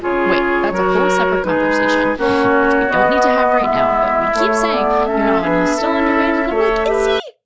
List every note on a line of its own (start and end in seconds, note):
0.00 0.70 C#3
0.00 0.72 F4
0.00 0.73 G#4
0.00 1.43 C#5
0.70 1.43 F#3
0.70 1.43 F#4
0.70 1.45 A#4
1.43 2.16 G#3
1.43 2.15 D#4
1.43 2.18 G#4
1.43 2.16 B4
2.18 2.90 A#3
2.18 2.87 C#4
2.18 3.61 F#4
2.18 2.91 C#5
2.87 4.32 B3
2.87 3.59 B3
2.87 3.63 D#5
3.59 4.32 G#3
3.59 5.05 E4
3.59 4.35 E5
4.33 4.69 A3
4.33 5.42 A3
4.33 4.72 C#5
4.72 5.08 B3
4.72 5.05 D5
5.05 5.42 C#4
5.05 5.41 A4
5.05 7.20 E5
5.41 5.80 B3
5.41 5.78 D4
5.41 5.76 G#4
5.76 6.50 C#4
5.76 6.53 E4
5.76 6.48 A4
6.50 7.20 A3
6.50 6.86 A4
6.50 6.86 C#5
6.86 7.20 G4
6.86 7.20 B4